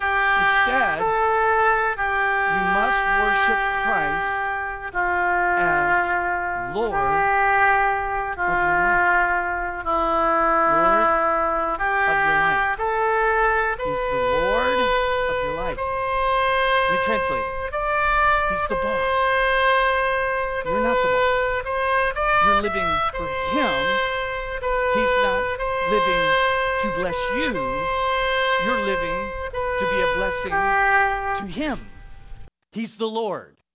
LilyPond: \new Staff \with { instrumentName = "oboe" } { \time 4/4 \tempo 4 = 61 g'4 a'4 g'2~ | g'4 f'2 g'4~ | g'8 f'4. e'2 | g'4 a'4 b'2 |
c''2 d''4 c''4~ | c''4 b'4 c''8 d''8 e''8 c''8~ | c''4 b'4 c''4. b'8 | c''2 b'4 g'4 | }